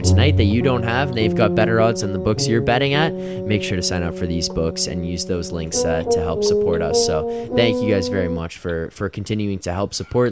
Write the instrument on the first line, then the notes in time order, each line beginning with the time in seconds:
tuba
0.01 F#2
0.59 F#3
1.20 F3
1.77 F#3
2.36 C#3
2.91 F#3
5.73 B3
6.06 A#3
6.33 G#3
6.89 A#3
7.51 B3